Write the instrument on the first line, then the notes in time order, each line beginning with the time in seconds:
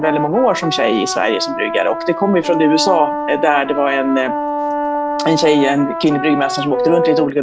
trombone
0.00 D4
0.34 E4
0.61 F#4
1.21 E4
2.42 D4
3.64 E4
4.25 D4
5.75 E4
6.10 F#4
6.69 B3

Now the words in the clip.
väldigt många år som tjej i Sverige som bryggare och det kommer ju från USA eh, där det var en, eh, en tjej, en kvinnlig bryggmästare som åkte runt lite olika